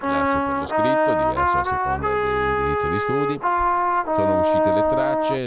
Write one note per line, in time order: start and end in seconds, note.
0.01 0.69 C#4
0.69 1.35 D#4
1.35 1.65 F4
1.65 1.99 F#4
2.02 3.37 G#4
3.42 4.05 F4
4.05 5.38 D#4